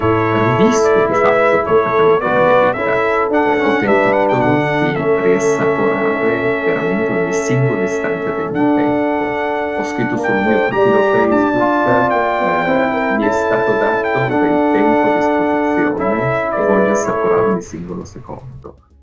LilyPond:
<<
  \new Staff \with { instrumentName = "trumpet" } { \time 4/4 \tempo 4 = 109 cis''4. d''8 e''4 cis''4 | d''4 e''4 fis''4 e''8 fis''16 g''16 | fis''4 e''2.~ | e''2.~ e''8 fis''8~ |
fis''2~ fis''8 g''4 ais''8~ | ais''8 a''4. g''2 | a''4. g''8 fis''2~ | fis''4 e''4 d''4 cis''4 | }
  \new Staff \with { instrumentName = "horn" } { \time 4/4 a'2 b'4 a'4 | b'4 a'2 b'4 | a'1~ | a'1~ |
a'2~ a'8 ais'8 c''8 d''8~ | d''2. c''8 ais'8 | a'1~ | a'2 b'4 a'4 | }
  \new Staff \with { instrumentName = "trombone" } { \time 4/4 e'1 | fis'4 e'4 d'8 cis'8 d'4~ | d'4 cis'2.~ | cis'2.~ cis'8 d'8~ |
d'2.~ d'8 g'8~ | g'4 f'2 e'4~ | e'2 d'2~ | d'4 e'2. | }
  \new Staff \with { instrumentName = "tuba" } { \time 4/4 a,4 a4 gis4 a4 | b4 cis'4 d'4 g4 | d4 a2.~ | a2.~ a8 d'8~ |
d'2~ d'8 ais8 a8 g8~ | g8 d'4 c'8 ais8 b8 c'4 | cis'2 d'2~ | d'4 cis'4 gis4 a4 | }
>>